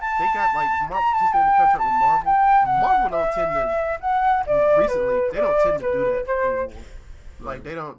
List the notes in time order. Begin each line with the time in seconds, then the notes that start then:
0.00 A5
0.93 A#5
1.14 A5
1.32 G5
1.78 A5
2.25 G5
2.65 F#5
3.10 E5
4.00 F#5
4.46 D5
4.88 B4
5.35 D5
5.81 B4
6.26 C5